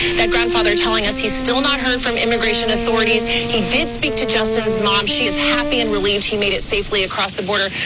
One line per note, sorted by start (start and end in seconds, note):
0.00 1.02 F4
1.03 2.02 C4
2.02 4.04 A#3
4.04 5.05 A3
5.07 6.09 D4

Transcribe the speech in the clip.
That grandfather telling us he's still not heard from immigration authorities. He did speak to Justin's mom. She is happy and relieved he made it safely across the border.